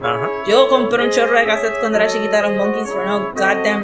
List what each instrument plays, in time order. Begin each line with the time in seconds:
0.00 tuba C#4, trombone E4, horn G#4, trumpet C#5
0.47 tuba A3, horn C#5
0.94 tuba G#3, trombone G#4, horn C5, trumpet D#5
1.43 tuba C#4, horn C#5, trumpet E5
1.91 tuba F#3, trombone A4, trumpet D#5
2.38 tuba G#3, trombone G#4, horn C5
2.62 trombone F#4
2.84 tuba C#4, trombone E4, horn G#4, trumpet C#5
3.33 tuba C4, trombone F#4, horn A4, trumpet D#5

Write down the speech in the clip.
Ajá. Yo compré un chorro de cassettes cuando era chiquita de los Monkeys for no goddamn